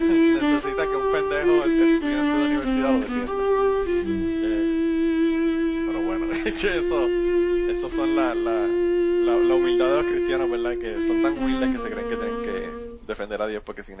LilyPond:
\new Staff \with { instrumentName = "viola" } { \time 4/4 \tempo 4 = 148 e'4 d'8 g'2 f'8 | e'4 d'4. c'4 b8 | g'4. f'8 e'2~ | e'1~ |
e'8 f'2. e'8~ | e'8 f'2.~ f'8~ | f'2. e'4 | c'4 ais2. | }